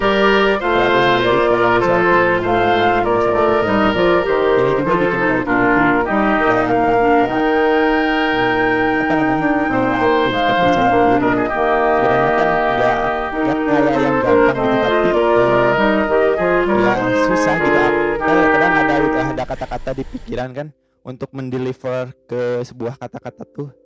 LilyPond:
<<
  \new Staff \with { instrumentName = "flute" } { \time 4/4 \tempo 4 = 99 d''4 f''4 d''4 c''4 | f''4 d''4 dis''8 d''8 c''4~ | c''4 ais'4 dis''4 f''4 | g''1~ |
g''4 f''4. dis''4.~ | dis''2 ais'4 c''4 | dis''4 d''4 dis''4. cis''8 | c''4 ais'2. | }
  \new Staff \with { instrumentName = "oboe" } { \time 4/4 ais'4 c''4. ais'8 a'4 | c''4 ais'2. | a'4 f'4 g'4 ais'4~ | ais'1 |
c''2~ c''8 ais'16 gis'16 g'4~ | g'2. a'8 ais'8 | c''4 ais'2 gis'8 ais'8 | c''8 gis'4. g'2 | }
  \new Staff \with { instrumentName = "clarinet" } { \time 4/4 g'4 f'2.~ | f'2 dis'8 f'8 g'4 | f'8 dis'8 d'4 dis'4. d'8 | dis'1~ |
dis'4. d'16 c'16 d'4 ais4~ | ais2 dis'4. d'8 | c'8 f'4. dis'8 g'8 f'4 | dis'4 f'4 dis'2 | }
  \new Staff \with { instrumentName = "bassoon" } { \time 4/4 g4 a4 ais4 f4 | a4 ais8 a8 g8 f8 dis4 | f4 ais,4 g8 dis8 ais4 | dis2. dis'8 d'8 |
c'8 ais8 gis8 f8 ais8 ais,8 dis4~ | dis2 dis'8 d'8 c'8 ais8 | a4 ais8 gis8 g8 dis8 f8 g8 | gis4 d4 dis2 | }
>>